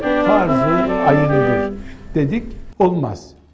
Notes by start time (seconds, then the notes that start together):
0.00 B3 D4 G4 D5
0.24 F4
0.44 C4 E4 E5
0.84 F#3 A4 D5
1.27 G3 B3 G4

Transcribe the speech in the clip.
farzı ayındır dedik olmaz.